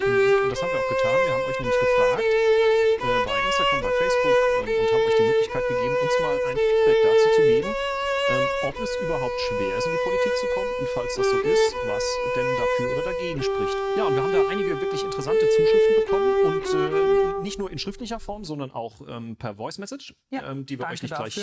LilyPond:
\new Staff \with { instrumentName = "violin" } { \time 4/4 \tempo 4 = 110 g'4 c''2 b'4 | a'4. b'8 cis''4 b'4~ | b'8 a'4. b'2 | a'2 cis''2 |
b'1~ | b'8 g'8 a'8 b'2~ b'8~ | b'8 g'2.~ g'8 | a'4. g'4 fis'8 g'4 | }